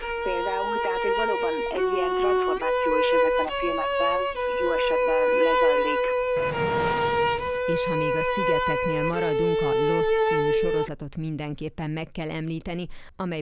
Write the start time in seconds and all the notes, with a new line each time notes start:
0.00 A#4
1.76 F#4
2.60 B4
3.49 C#5
4.35 B4
6.52 A#4
7.39 B4
9.13 A4